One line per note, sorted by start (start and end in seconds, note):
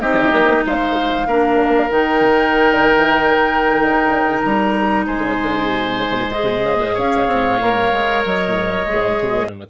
0.00 0.31 C4
0.00 1.27 D#4
0.00 0.64 G4
0.00 0.63 D#5
0.31 0.63 A#3
0.65 1.26 G#3
0.65 1.27 C5
0.65 1.91 F5
1.26 1.89 A#3
1.26 1.89 D4
1.26 5.06 A#4
1.89 3.79 D#3
1.89 6.31 D#4
1.89 4.40 G5
3.79 4.42 D#4
4.40 5.07 G3
4.40 5.03 A#5
5.06 6.96 G#3
5.06 6.93 C5
5.06 6.32 G#5
6.32 7.59 G#4
6.32 6.95 D#5
6.93 7.26 C#4
6.93 9.46 C#5
6.93 8.23 F5
7.26 7.58 C4
7.60 7.92 A#3
7.60 8.87 A#4
7.92 8.24 G#3
8.25 8.85 F#3
8.25 9.49 D#5
8.85 9.48 G#3
8.85 9.49 G#4